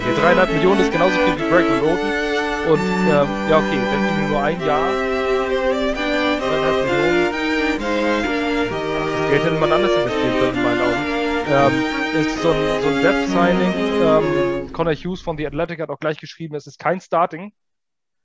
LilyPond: <<
  \new Staff \with { instrumentName = "violin" } { \time 4/4 \tempo 4 = 131 e''4. fis''8 g''4 e''4 | fis''2 a''4 g''4~ | g''2 e''2 | c''8 d''8 g''4 dis''4 f''4 |
g''4 f''2 dis''4~ | dis''4 d''4 dis''4 f''4~ | f''4 g''2 dis''4 | f''4 dis''2 cis''4 | }
  \new Staff \with { instrumentName = "violin" } { \time 4/4 b'4 a'4 b'4 a'4~ | a'2. b'4~ | b'2 g'2~ | g'4 d''4 c''4. ais'8~ |
ais'4 c''4 ais'2~ | ais'2 a'8 g'8 f'4 | ais'2. gis'4~ | gis'4 ais'4 gis'2 | }
  \new Staff \with { instrumentName = "viola" } { \time 4/4 e'8 b8 cis'4 d'4 e'4 | d'1~ | d'2 c'2~ | c'4 d'4 g'4 f'4 |
dis'8 d'8 dis'4 d'4 g'4~ | g'4 f'4 dis'4 d'4~ | d'4 dis'2. | cis'4. c'16 ais16 c'4 f'4 | }
  \new Staff \with { instrumentName = "cello" } { \time 4/4 gis4 a4 b4 cis'4 | d'2 fis4 g4~ | g2 c'2~ | c'4 b4 c'4 d'4 |
dis'4 gis4 ais4 dis4~ | dis4 ais4 c'4 d'4 | ais4 dis'4 cis'16 dis'8. c'4 | cis'4 fis4 gis4 cis4 | }
>>